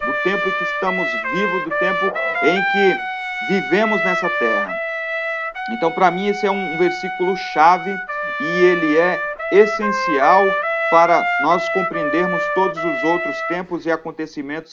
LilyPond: \new Staff \with { instrumentName = "trumpet" } { \time 4/4 \tempo 4 = 141 d''2 e''4 c''4 | d''4 e''8 f''8 g''4 fis''4~ | fis''4 e''4 d''4 e''4~ | e''4 fis''2.~ |
fis''2. d''4~ | d''2 e''4 c''4 | d''4 e''4 f''4 e''4 | d''2 e''2 | }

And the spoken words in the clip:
do tempo em que estamos vivos, do tempo em que vivemos nessa terra. Então, para mim, esse é um versículo chave e ele é essencial para nós compreendermos todos os outros tempos e acontecimentos